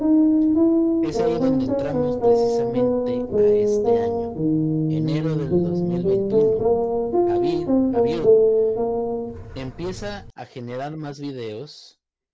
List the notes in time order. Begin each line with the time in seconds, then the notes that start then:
0.00 D#4
0.55 E4
1.14 A#3
1.39 C4
1.68 C#4
1.92 B3
2.20 A#3
2.74 B3
3.32 G#3
3.84 A#3
4.35 D#3
5.50 F3
6.03 G3
6.31 A3
6.59 A#3
7.12 F4
7.66 C4
7.93 A#3
8.22 A3
8.76 A#3